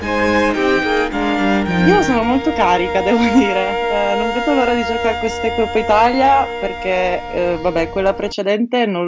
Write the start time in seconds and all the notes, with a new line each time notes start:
0.00 G#3 D#4 C5 G#5
0.53 C4 G4 G5
0.82 A#3 G#4
1.11 G#3 D4 A#4 F5
1.38 G3
1.64 F3 D#4 G5
1.96 D#3
2.21 A#3 D4 F5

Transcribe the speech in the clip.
Come state? Io sono molto carica, devo dire. Eh, non vedo l'ora di giocare questa Coppa Italia perché, eh, vabbè, quella precedente non